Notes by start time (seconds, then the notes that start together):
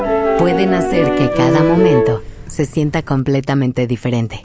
0.00 A3 C#4 A4 E5
0.25 G4
0.44 A#3 F#4 F#5
0.66 E5
0.90 B3 D4 D5
1.31 E3 E4 B4
1.75 A3 A4 C#5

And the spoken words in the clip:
pueden hacer que cada momento se sienta completamente diferente.